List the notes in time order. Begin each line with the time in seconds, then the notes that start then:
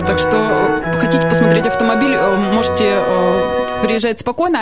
0.00 D#3 F#4 B4 F#5
0.41 A4
0.82 E3 E4 B4 G#5
1.59 F#4 C#5 F#5
1.65 A#3
2.40 B3 B4 D#5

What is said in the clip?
Да, так да. что э, хотите посмотреть автомобиль, э, можете да. Э, приезжать спокойно.